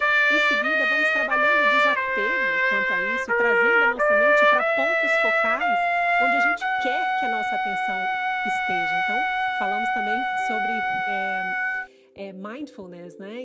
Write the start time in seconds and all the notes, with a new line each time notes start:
0.00 D5
0.63 D#5
1.29 D5
1.95 C5
3.28 A#4
3.98 D5
4.59 E5
5.59 F5
6.60 F#5